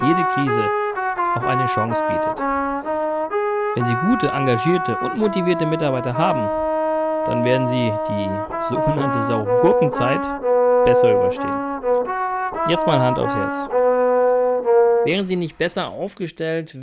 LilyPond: \new Staff \with { instrumentName = "trombone" } { \time 4/4 \tempo 4 = 127 fis'4 gis'4 fis'8 f'8 fis'4 | dis'4 cis'4 dis'4 gis'4 | fis'2. e'4~ | e'4 dis'2.~ |
dis'2 e'8 dis'8 cis'4 | b4 cis'4 b2 | cis'4 b8 fis'4 e'8 dis'4 | cis'4 b2 ais4 | }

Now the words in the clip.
jede Krise auch eine Chance bietet. Wenn Sie gute, engagierte und motivierte Mitarbeiter haben, dann werden Sie die sogenannte saure Gurkenzeit besser überstehen. Jetzt mal Hand aufs Herz. Wären Sie nicht besser aufgestellt,